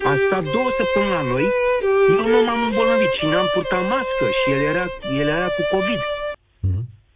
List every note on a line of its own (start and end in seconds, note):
0.00 0.41 G4
0.45 1.36 C5
1.36 1.81 B4
1.81 2.25 G4
2.25 2.47 A4
2.49 2.71 A#4
2.71 3.16 C5
3.18 3.63 D5
3.63 4.99 C5
5.02 6.35 D5